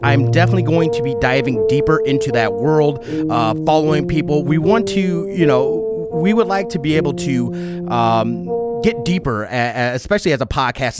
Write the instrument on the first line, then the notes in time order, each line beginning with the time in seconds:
tuba
0.01 A#2
0.74 A#3
1.52 A3
2.29 A#3
3.08 D#3
3.85 F3
4.63 G3
5.38 A3
6.10 A#3
6.93 F3
8.46 A#3